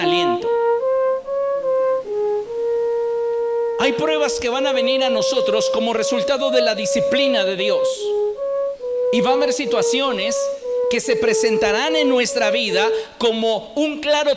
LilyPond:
\new Staff \with { instrumentName = "horn" } { \time 4/4 \tempo 4 = 147 f'4 ais'4 c''4 cis''4 | c''4 gis'4 ais'2~ | ais'2. c''4~ | c''2~ c''8 cis''4 dis''8~ |
dis''8 cis''2 c''4 gis'8~ | gis'8 cis''4 b'2 ais'8~ | ais'8 b'8 cis''4 b'4 a'4~ | a'4 b'4 cis''4 a'4 | }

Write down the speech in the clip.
aliento. Hay pruebas que van a venir a nosotros como resultado de la disciplina de Dios. Y va a haber situaciones que se presentarán en nuestra vida como un claro